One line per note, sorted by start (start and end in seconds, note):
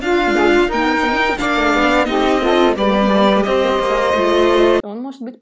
0.00 0.67 D4
0.00 0.34 F4
0.00 0.70 F4
0.00 0.70 F5
0.34 0.50 G#4
0.50 0.67 F4
0.67 1.36 D#4
0.67 1.38 D#4
0.67 1.37 A#4
0.67 1.38 G5
1.38 1.73 A#3
1.38 2.05 D4
1.38 2.06 D5
1.38 2.05 F5
1.73 2.07 B3
2.05 2.76 C4
2.05 2.40 D#4
2.05 2.41 G4
2.05 2.74 D#5
2.42 2.75 F4
2.42 2.76 A4
2.75 3.45 G3
2.75 4.13 G4
2.75 3.45 B4
2.75 3.42 D5
3.42 3.79 C4
3.42 4.80 C5
3.42 4.80 D#5
3.79 4.13 A#3
4.14 4.80 A3
4.14 4.80 F4